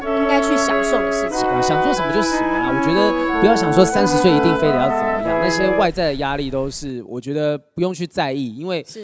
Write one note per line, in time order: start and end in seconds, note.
0.00 1.29 C#4
0.00 0.66 A4
0.00 1.30 C#5
0.00 1.32 E5
0.66 1.31 G#4
1.29 1.94 D#4
1.29 1.98 F#4
1.29 2.60 B4
1.29 1.95 F#5
1.95 2.28 E4
1.95 3.93 E4
1.95 3.26 G#5
2.30 2.63 D#4
2.63 2.93 C#4
2.63 3.92 C#5
2.93 3.26 B3
3.26 4.56 F#5
3.32 3.93 A3
3.92 4.26 B3
3.92 4.25 D4
3.92 4.88 B4
4.26 4.59 A3
4.26 4.58 C#4
4.56 5.23 G#3
4.56 5.20 B3
4.56 5.54 E5
4.88 5.21 A4
5.20 5.88 E3
5.20 5.85 E4
5.20 5.90 G#4
5.57 5.90 D5